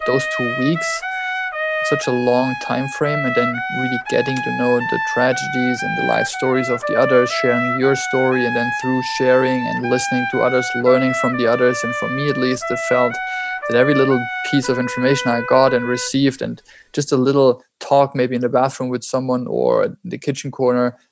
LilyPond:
\new Staff \with { instrumentName = "trumpet" } { \time 4/4 \tempo 4 = 119 dis''4. e''8 fis''4 dis''4 | gis''2 e''4 fis''4 | gis''4. a''4 fis''4 g''8~ | g''8 fis''8 e''8 d''4 e''4 fis''8~ |
fis''8 gis''4 a''2 g''8~ | g''8 fis''4 e''4 d''4.~ | d''4 e''4 fis''4 d''4 | fis''4 b'2. | }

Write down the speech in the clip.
those two weeks such a long time frame and then really getting to know the tragedies and the life stories of the others sharing your story and then through sharing and listening to others learning from the others and for me at least it felt that every little piece of information i got and received and just a little talk maybe in the bathroom with someone or the kitchen corner